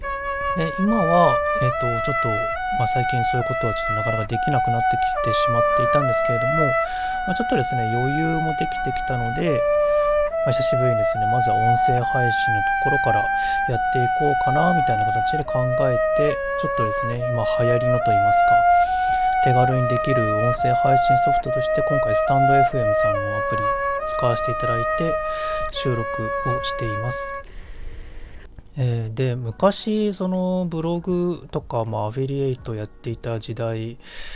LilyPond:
\new Staff \with { instrumentName = "flute" } { \time 4/4 \tempo 4 = 70 cis''4 d''4 e''4 fis''4 | e''4 fis''4 d''4 e''4 | fis''2. d''4 | e''4 fis''4 g''2 |
fis''2 dis''4 cis''4 | dis''4 f''4 fis''4 dis''4 | f''4 dis''4 f''8 dis''8 cis''4 | dis''2 cis''2 | }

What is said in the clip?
で、今は、えっ、と、ちょっと、まあ、最近そういうことはちょっとなかなかできなくなってきてしまっていたんですけれども、まあ、ちょっとですね、余裕もできてきたので、まあ、久しぶりにですね、まずは音声配信のところからやっていこうかな、みたいな形で考えて、ちょっとですね、今流行りのと言いますか、手軽にできる音声配信ソフトとして、今回スタンド FM さんのアプリ 使わせていただいて収録をしています。えー、で昔そのブログとか、まあ、アフィリエイトやっていた時代